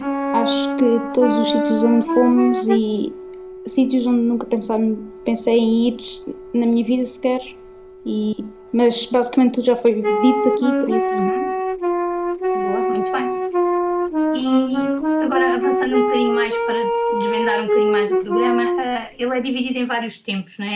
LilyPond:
\new Staff \with { instrumentName = "saxophone" } { \time 4/4 \tempo 4 = 102 cis'2 d'4. e'8 | fis'8 g'16 fis'2.~ fis'16~ | fis'1~ | fis'1~ |
fis'4 gis'4 cis'8 fis'4. | f'4 fis'2 f'4 | dis'8 c'8 cis'8 dis'8 f'8 fis'8 gis'4 | ais'2 gis'8. fis'16 f'4 | }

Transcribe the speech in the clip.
acho que todos os sítios onde fomos e sítios onde nunca pensei, pensei em ir na minha vida sequer e mas basicamente tudo já foi dito aqui, por isso. Uhum. Boa, muito bem. E agora avançando um bocadinho mais para desvendar um bocadinho mais o programa, uh, ele é dividido em vários tempos, não é?